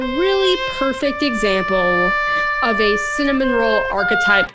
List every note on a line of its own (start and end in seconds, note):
0.00 1.03 C5
1.04 3.40 D5
3.41 3.94 C5
3.97 4.47 F5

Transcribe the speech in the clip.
really perfect example of a cinnamon roll archetype